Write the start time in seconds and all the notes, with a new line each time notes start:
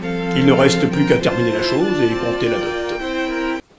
0.00 F3 C4 A4 F5
0.90 A#4 G5
1.19 F4 C5 A5
1.51 E4
1.79 D4 D5
2.09 C4
2.41 A#3 G5
3.00 C4 E4 C5
3.28 A#4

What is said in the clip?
Il ne reste plus qu'à terminer la chose et compter la dot.